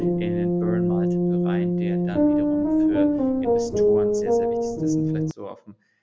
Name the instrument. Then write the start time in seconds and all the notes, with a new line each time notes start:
tuba
0.00 F3
2.14 D4
2.64 D#4
2.94 D4
3.18 C4
3.44 A#3
3.73 G#3
4.26 A#3
4.76 D#3